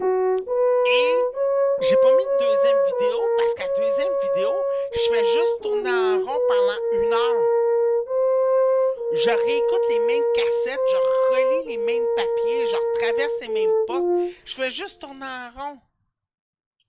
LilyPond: \new Staff \with { instrumentName = "horn" } { \time 4/4 \tempo 4 = 134 fis'4 b'2 cis''4 | c''4 cis''4. b'8 ais'4 | cis''2. ais'4~ | ais'8 gis'8 fis'4 b'4 ais'4~ |
ais'2 c''2 | ais'1 | c''2 ais'2~ | ais'2 a'4 f'4 | }